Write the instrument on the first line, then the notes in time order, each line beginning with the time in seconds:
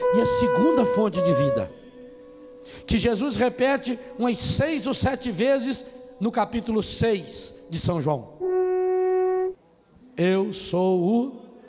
horn
0.00 B4
1.13 C#5
1.67 B4
8.40 F#4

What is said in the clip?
E a segunda fonte de vida, que Jesus repete umas seis ou sete vezes no capítulo 6 de São João. Eu sou o